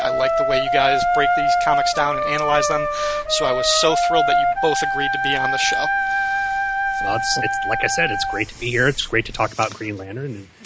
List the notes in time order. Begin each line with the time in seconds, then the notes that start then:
0.00 E5
0.64 F5
1.93 D5
3.24 D#5
3.89 F5
4.54 G5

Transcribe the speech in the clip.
I like the way you guys break these comics down and analyze them. So I was so thrilled that you both agreed to be on the show. Well, it's, it's like I said, it's great to be here. It's great to talk about Green Lantern, and